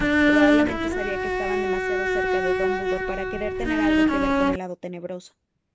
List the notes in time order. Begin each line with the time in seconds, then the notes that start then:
0.00 D4
0.69 E4
0.91 F#4
3.64 D#4
4.08 C#4